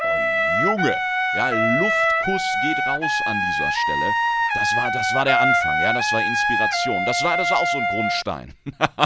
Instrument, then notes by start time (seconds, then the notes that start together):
trumpet
0.00 E5
0.77 F#5
1.51 E5
2.23 F#5
3.01 G#5
3.75 A#5
4.49 G#5
4.85 F#5
5.27 F5
5.61 F#5
5.99 G#5
6.72 F5